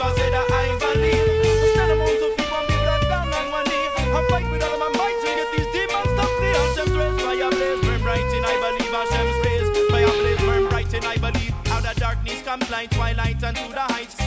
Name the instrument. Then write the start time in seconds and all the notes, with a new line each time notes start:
violin
0.00 B4
0.80 A4
2.37 D5
3.22 C#5
4.03 B4
4.40 A#4
6.00 B4
6.77 F#4
8.00 B4
8.80 A#4
9.58 G#4
10.39 G4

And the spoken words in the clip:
I said I believe. I among to feet one be blood down on one knee. I fight with all of my might and get these demons to flee. Hashem's rays, fire blaze, burn bright in I believe. Hashem's rays, fire blaze, burn bright in I believe. Out of darkness comes light, twilight and to the heights.